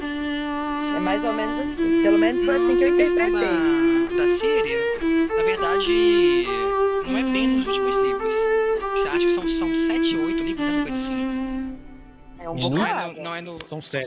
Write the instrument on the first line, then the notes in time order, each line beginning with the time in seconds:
viola
0.00 D4
1.77 E4
2.32 F4
3.49 E4
4.10 F4
4.40 A4
4.68 A#4
5.01 E4
5.29 A4
5.57 G4
5.85 F4
6.45 G4
7.05 C4
7.65 G4
8.19 A4
8.80 G4
9.11 F4
9.41 E4
10.57 D4
10.86 C4